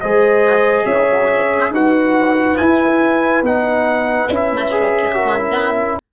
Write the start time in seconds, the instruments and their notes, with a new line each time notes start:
0.00 tuba G#3, trombone G#4, horn C5, trumpet D#5
0.85 tuba C#4, horn C#5, trumpet E5
1.70 tuba D#4, trombone F#4, horn B4, trumpet F#5
2.56 trombone E4, tuba E4, trumpet G#5
3.42 tuba B3, trombone D#4, trumpet F#5
4.29 tuba C#4, trombone E4, trumpet E5
4.71 trombone G#4
5.14 trombone F#4, horn A#4
5.37 trombone E4